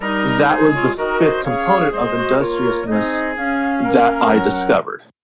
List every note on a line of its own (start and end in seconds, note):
0.00 0.47 G3
0.00 0.74 D#4
0.00 0.47 A#4
0.00 0.46 D#5
0.47 0.95 G#3
0.47 0.96 G#4
0.47 0.72 C5
0.72 0.96 F4
0.72 0.96 C#5
0.96 1.41 D#3
0.96 1.44 F#4
0.96 1.21 A#4
0.96 1.44 D#5
1.21 1.45 C5
1.41 1.89 C#3
1.41 2.14 G#4
1.41 1.91 C#5
1.41 1.92 F5
1.91 2.37 G#3
1.91 2.38 C5
1.91 2.40 D#5
2.14 2.38 F#4
2.37 2.85 A#3
2.37 2.86 F4
2.37 2.86 A#4
2.37 2.86 C#5
2.86 3.37 C4
2.86 3.34 D#4
2.86 3.83 G#4
2.86 3.34 D#5
3.36 3.85 C#4
3.36 4.79 C#4
3.36 4.31 F5
3.83 4.34 A#3
3.83 4.79 A#4
4.31 4.79 F#3
4.31 4.79 F#5